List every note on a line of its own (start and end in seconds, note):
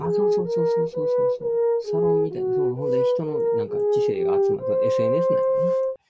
0.00 0.45 G#4
0.45 0.90 A#4
0.93 1.39 B4
1.40 1.84 A#4
1.84 2.29 G#4
2.30 2.76 F#4
2.76 3.22 B4
3.22 3.67 A#4
3.67 4.13 G#4
4.13 4.58 G4
4.58 5.96 C5